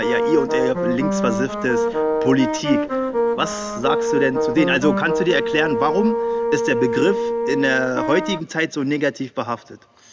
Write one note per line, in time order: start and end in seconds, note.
0.00 0.47 A#3
0.47 0.71 D#3
0.73 0.97 F3
0.98 1.46 G3
1.46 1.67 G#3
1.67 1.91 A#3
1.92 2.37 D#3
2.37 2.61 D#4
2.63 2.87 D4
2.88 3.12 C4
3.12 3.36 A#3
3.36 3.82 G#3
3.82 4.30 A#3
4.33 4.54 D#3
4.54 4.78 F3
4.80 5.04 G3
5.05 5.26 D#3
5.26 7.90 A#3
7.94 8.40 D#4